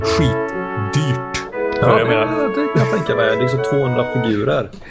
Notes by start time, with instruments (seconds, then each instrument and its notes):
0.00 tuba A3, trombone C#4, horn E4, trumpet A4
0.50 tuba F#3, horn F#4
1.51 tuba G#3, trombone B3, horn E4, trumpet B4
2.02 tuba A3, trombone A3, trumpet C#5
2.54 trombone E4, horn A4
3.05 tuba G#3, horn B4, trumpet D5
3.30 trumpet E5
3.53 tuba A3, horn C#5, trumpet F#5
3.80 tuba B3, trombone D#4, horn B4
4.08 horn A4